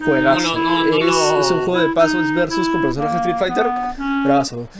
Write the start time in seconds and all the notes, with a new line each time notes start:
0.00 D#4
0.53 E4
0.97 F#4
1.71 E4
1.97 D#4
2.47 E4
2.96 A#3
3.46 B3
3.95 C#4